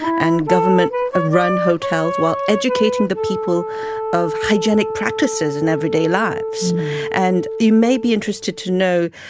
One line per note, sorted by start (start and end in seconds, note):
0.00 0.42 E4
0.45 0.89 A4
0.90 1.10 B4
1.10 1.30 C#5
1.30 1.74 D5
1.80 2.65 C#5
2.65 3.09 B4
3.09 8.83 A4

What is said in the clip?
and government run hotels while educating the people of hygienic practices in everyday lives. Mm. And you may be interested to know